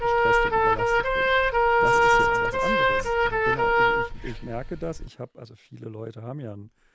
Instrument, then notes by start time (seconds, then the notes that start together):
oboe
0.00 A#4
0.50 A4
0.78 A#4
1.03 C5
1.52 A#4
2.52 C5
3.04 A#4
3.31 A4
3.57 A#4